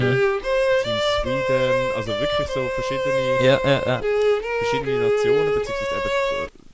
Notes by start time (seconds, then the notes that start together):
0.00 G4
0.43 C5
0.83 D5
1.23 C5
2.06 D5
2.47 C5
4.01 G#4
4.42 A#4
4.85 G#4
5.65 C#5